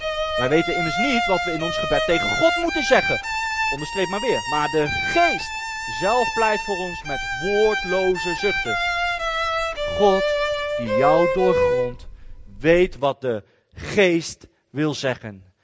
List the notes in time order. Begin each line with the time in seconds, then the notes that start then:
0.00 D#5
0.50 F5
1.59 D#5
2.09 F5
2.67 G5
3.23 A5
3.78 A#5
4.85 G5
5.38 A5
7.04 G5
8.14 A5
8.38 G5
8.65 F5
9.19 E5
9.76 D5
10.86 C5
11.37 B4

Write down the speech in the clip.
Wij weten immers niet wat we in ons gebed tegen God moeten zeggen. Onderstreep maar weer. Maar de geest zelf pleit voor ons met woordloze zuchten. God, die jou doorgrondt, weet wat de geest wil zeggen.